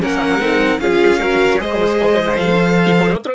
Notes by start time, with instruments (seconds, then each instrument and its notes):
0.00 cello A#3, viola C#4, violin A#4 F#5
0.39 cello C4, viola D#4
0.79 cello C#4, viola F4, violin G#4 F5
1.20 viola F#4, violin A#4
1.58 cello G#3, viola G#4, violin C5 D#5
2.36 cello F3, viola A4, violin F5